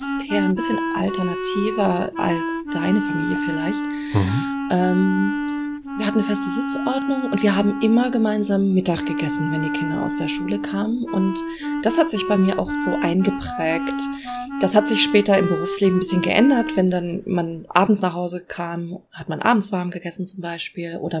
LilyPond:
\new Staff \with { instrumentName = "clarinet" } { \time 4/4 \tempo 4 = 114 cis'8 d'8 e'4 fis'2 | e'4 d'2. | cis'4 d'2 cis'4~ | cis'1~ |
cis'4 d'2.~ | d'4 e'4 d'8 e'8 fis'4 | d'4 cis'8 b8 cis'4 b8 cis'8 | d'4 g'4 fis'8 e'8 dis'4 | }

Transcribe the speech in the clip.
her ein bisschen alternativer als deine Familie vielleicht. Ähm, wir hatten eine feste Sitzordnung und wir haben immer gemeinsam Mittag gegessen, wenn die Kinder aus der Schule kamen. Und das hat sich bei mir auch so eingeprägt. Das hat sich später im Berufsleben ein bisschen geändert. Wenn dann man abends nach Hause kam, hat man abends warm gegessen zum Beispiel oder